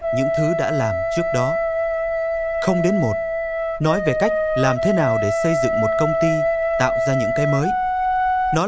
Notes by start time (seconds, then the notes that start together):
0.00 E5
3.80 D#5
4.75 E5
7.60 F#5